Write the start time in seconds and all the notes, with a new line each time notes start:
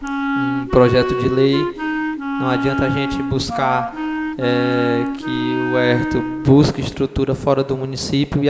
0.01 C#4
0.66 F#4
1.50 F4
1.76 D#4
2.16 C#4
3.47 A#3
3.92 D#4
4.37 C#4
5.19 D#4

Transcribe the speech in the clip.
um projeto de lei, não adianta a gente buscar é, que o ERTO busque estrutura fora do município e